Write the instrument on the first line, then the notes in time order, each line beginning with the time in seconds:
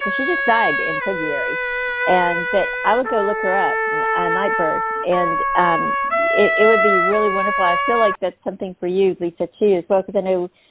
trumpet
0.00 C#5
1.00 B4
3.05 A4
5.11 C#5
6.10 E5
7.12 C#5